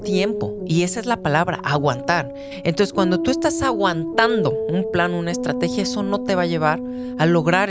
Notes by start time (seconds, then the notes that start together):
0.00 G#3
0.57 F#3
1.75 C#4
2.95 E4
4.12 A3
5.29 B3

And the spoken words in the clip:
tiempo y esa es la palabra, aguantar. Entonces, cuando tú estás aguantando un plan, una estrategia, eso no te va a llevar a lograr